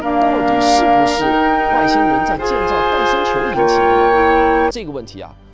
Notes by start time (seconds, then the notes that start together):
0.00 A#3 D4 A#4 F5
1.18 D#4 G5
2.38 F4 G#4 C5 G#5
3.53 A#3 F4 C#5 G5
4.12 E4